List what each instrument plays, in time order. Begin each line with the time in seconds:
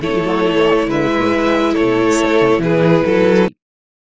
0.00 cello A3, viola E4, violin A4 C#5
0.87 cello G#3, violin B4 E5
1.73 cello A3, violin A4 C#5
2.58 cello E3, violin G#4 B4
3.05 cello F#3, violin A4